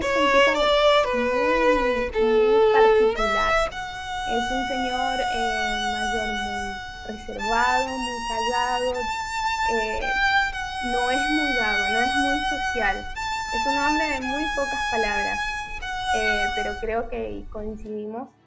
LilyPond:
\new Staff \with { instrumentName = "violin" } { \time 4/4 \tempo 4 = 114 cis''4 d''4 b'2 | a'2 e''4 fis''4~ | fis''1~ | fis''2 a''4 ais''4~ |
ais''4 a''2 g''4 | fis''1~ | fis''4 a''2 gis''4~ | gis''2 fis''2 | }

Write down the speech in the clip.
es un tipo muy, muy particular. Es un señor eh, mayor muy reservado, muy callado, eh, no es muy dado, no es muy social. Es un hombre de muy pocas palabras, eh, pero creo que coincidimos,